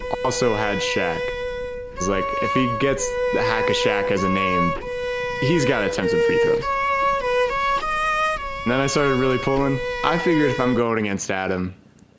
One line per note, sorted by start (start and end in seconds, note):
0.00 1.95 B4
1.96 2.97 C#5
2.97 4.16 B4
4.16 4.76 C#5
4.81 6.01 B4
6.01 6.61 A#4
6.62 7.21 C#5
7.21 7.49 B4
7.49 7.79 C#5
7.81 8.37 D#5
8.37 9.57 C#5
9.59 10.79 B4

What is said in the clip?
also had Shaq. It's like if he gets the hack of Shaq as a name, he's got to attempt some free throws. And then I started really pulling. I figured if I'm going against Adam,